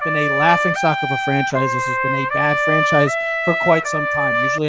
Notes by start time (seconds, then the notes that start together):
0.00 D5
0.75 G5
1.54 C5
2.30 D5
3.06 E5
3.84 D5